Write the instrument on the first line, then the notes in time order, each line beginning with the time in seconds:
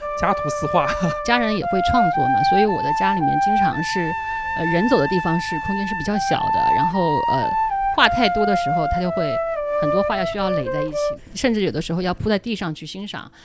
flute
0.00 D5
1.60 F5
2.13 G5
2.66 A5
3.20 G5
3.72 A5
6.13 G5
6.38 A5
6.92 A#5
7.43 A5
7.69 G5
7.99 F5
9.03 E5
9.56 D5
10.09 E5
10.37 D5
10.63 C5
10.91 D5